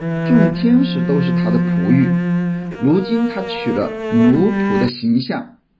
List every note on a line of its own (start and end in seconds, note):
0.00 0.53 E3
0.53 2.71 F3
2.74 3.81 A#3
3.81 4.33 A3
4.33 4.88 G3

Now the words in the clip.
众天使都是他的仆役。如今他取了奴仆的形象，